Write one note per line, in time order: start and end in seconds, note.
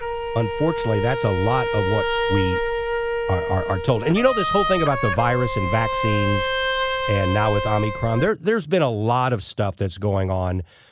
0.00 4.14 A#4
4.15 4.89 D#5
4.89 5.15 C#5
5.17 8.28 C5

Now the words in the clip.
Unfortunately, that's a lot of what we are, are, are told. And you know, this whole thing about the virus and vaccines, and now with Omicron, there, there's been a lot of stuff that's going on